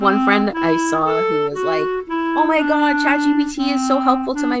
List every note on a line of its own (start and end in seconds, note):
0.00 0.49 C4
0.51 1.02 E4
1.03 1.52 A4
1.52 2.02 F#4
2.06 2.54 E4
2.54 3.55 D4
3.55 4.31 C4
4.31 4.56 D4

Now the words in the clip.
one friend I saw who was like, "Oh my god, ChatGPT is so helpful to my